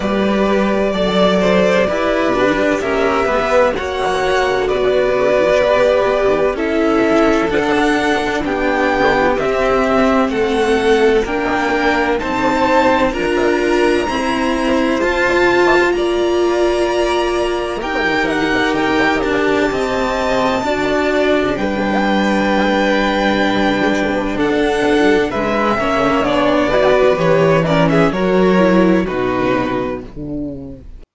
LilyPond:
<<
  \new Staff \with { instrumentName = "violin" } { \time 4/4 \tempo 4 = 64 d''2. e''4 | fis''4 d''2 e''4 | fis''4 g''4 e''4 fis''4 | g''4 a''4 ais''2 |
a''4 ais''2 g''8 fis''8 | g''8 a''2~ a''8 g''4~ | g''2 fis''4 e''4 | d''4 cis''8 d''16 e''16 cis''4 b'4 | }
  \new Staff \with { instrumentName = "violin" } { \time 4/4 b'4 d''8 c''8 b'4 ais'8 b'8 | cis''4 b'2 a'4~ | a'4 g'2 a'4 | ais'4 c''4 ais'4 c''4~ |
c''4 d''2 ais'4~ | ais'4 dis''4 d''4 b'4~ | b'2 a'4 b'8 cis''8~ | cis''8 b'4 ais'16 gis'16 ais'4 fis'4 | }
  \new Staff \with { instrumentName = "viola" } { \time 4/4 g'4 a'4 g'2 | fis'2 g'4 e'4 | d'2 c'2 | d'4 dis'4 f'4 c'4 |
f'2. g'4~ | g'2 fis'4 d'4~ | d'2.~ d'8 cis'8 | d'8 fis'8 g'8 cis'8 fis'8 e'8 dis'4 | }
  \new Staff \with { instrumentName = "cello" } { \time 4/4 g4 fis4 e'8 d'8 cis'8 b8 | ais4 b2 cis'4 | d'4 b4 c'4 a4 | ais4 c'4 d'4 e'4 |
f'4 ais2 dis'4~ | dis'8 d'8 c'4 d'4 g4~ | g2 d'4 gis8 ais8 | b4 e4 fis4 b,4 | }
>>